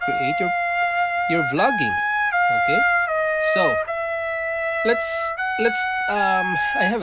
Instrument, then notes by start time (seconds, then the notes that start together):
trumpet
0.00 F5
1.56 G#5
2.32 F5
3.07 D#5
3.87 E5
5.37 F#5
6.14 G#5